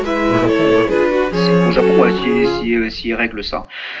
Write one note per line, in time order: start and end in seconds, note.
0.00 0.43 G#3
0.00 0.91 E4
0.00 0.46 B4
0.00 0.47 E5
0.44 0.87 A3
0.44 0.87 A4
0.44 0.89 C#5
0.87 1.31 D4
0.87 1.13 F4
0.87 1.09 G#4
0.87 1.32 B4
1.09 1.30 F#4
1.30 1.74 F3
1.30 2.60 C#4
1.30 1.74 G#4
1.30 1.74 C#5
1.74 2.17 F#3
1.74 2.42 F#4
1.74 2.17 A4
2.20 2.63 C#3
2.20 2.65 G#4
2.42 2.64 F4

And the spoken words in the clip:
Au Japon, ouais, ouais. Au Japon, ouais, si, si, si, il règle ça.